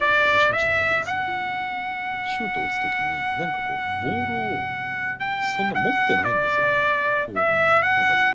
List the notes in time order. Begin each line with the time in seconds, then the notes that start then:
0.00 D5
0.52 E5
1.06 F#5
5.19 G5
5.74 F#5
6.23 D5
7.35 E5
7.82 F#5